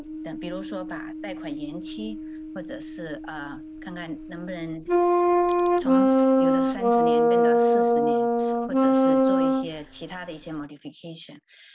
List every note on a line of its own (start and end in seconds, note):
0.00 4.83 D#4
4.83 5.80 F4
5.81 6.75 C4
6.75 8.69 A#3
8.69 9.66 C4